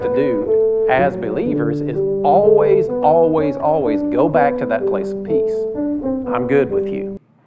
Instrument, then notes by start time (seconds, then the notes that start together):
tuba
0.00 B3
0.46 A3
0.97 F#3
1.45 D3
1.93 G3
2.42 A3
2.88 B3
3.37 C#4
3.83 D4
4.32 B3
4.79 G3
5.27 A3
5.75 D4
6.02 C4
6.24 B3
6.69 G3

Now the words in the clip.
to do as believers is always, always, always go back to that place of peace. I'm good with you.